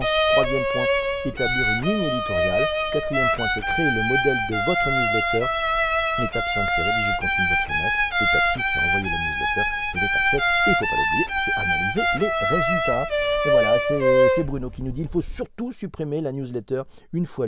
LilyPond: \new Staff \with { instrumentName = "violin" } { \time 4/4 \tempo 4 = 133 dis''4 cis''2 fis''4 | dis''2. e''8 fis''8 | g''2 f''2 | e''2 f''2 |
g''4 gis''4 f''4 g''4 | gis''2 g''4 f''4 | a''4 g''4. f''8 e''4~ | e''4 d''2 c''4 | }